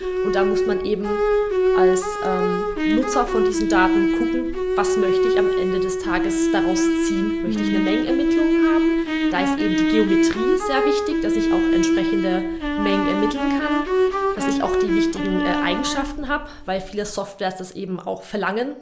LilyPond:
\new Staff \with { instrumentName = "viola" } { \time 4/4 \tempo 4 = 119 fis'2 gis'4 fis'4 | gis'4. dis'8 gis'8 fis'8 e'4~ | e'4 fis'2. | e'2. dis'4 |
e'2 dis'8 cis'8 dis'4 | e'8 fis'8 gis'4 e'2~ | e'4 d'4. cis'8 d'8 fis'8 | g'8 cis'8 fis'8 e'8 d'2 | }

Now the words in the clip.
und da muss man eben als ähm, Nutzer von diesen Daten gucken, was möchte ich am Ende des Tages daraus ziehen? Möchte ich eine Mhm. Mengenermittlung haben? Da ist eben die Geometrie sehr wichtig, dass ich auch entsprechende Mengen ermitteln kann, dass ich auch die wichtigen äh, Eigenschaften habe, weil viele Softwares das eben auch verlangen,